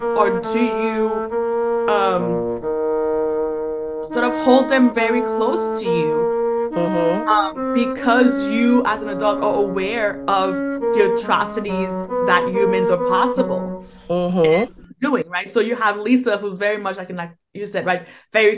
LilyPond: \new Staff \with { instrumentName = "bassoon" } { \time 4/4 \tempo 4 = 139 ais4 a2 ais4~ | ais4 ais,4 dis2~ | dis4. dis'2 a8~ | a4. ais2 dis'8~ |
dis'4. c'4 cis'4.~ | cis'8 cis2.~ cis8 | cis'4 ais4 gis4 fis4 | b4 ais4 b4 fis4 | }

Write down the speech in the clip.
Or do you um sort of hold them very close to you Mhm. um, because you as an adult are aware of the atrocities that humans are possible Mhm. doing right so you have lisa who's very much like like you said right very